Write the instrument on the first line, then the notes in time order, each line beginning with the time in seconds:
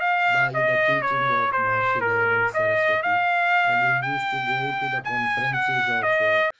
trumpet
0.00 F5
0.53 D#5
1.01 C#5
1.52 C5
2.00 A#4
2.53 D#5
3.02 F5
4.02 G5
5.04 G#5
5.53 F#5
6.02 D#5